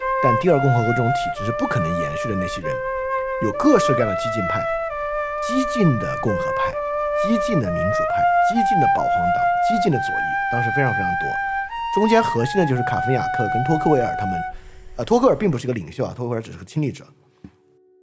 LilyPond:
\new Staff \with { instrumentName = "flute" } { \time 4/4 \tempo 4 = 132 c''4 f''2 d''4~ | d''4.~ d''16 c''2 d''16~ | d''8. e''2 d''4~ d''16~ | d''4.~ d''16 c''4 d''4~ d''16~ |
d''8. dis''4 f''4 g''4 f''16~ | f''4.~ f''16 g''2~ g''16~ | g''4.~ g''16 ais''4. gis''8. | fis''1 | }